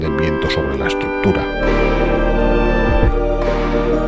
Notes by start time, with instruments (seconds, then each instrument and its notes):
0.00 bassoon C3, clarinet E4 G4, oboe C5
0.77 bassoon B3, clarinet D4, oboe G5
1.54 bassoon C4, clarinet E4 C5
2.31 bassoon F3, clarinet F4, oboe A5
2.74 clarinet E4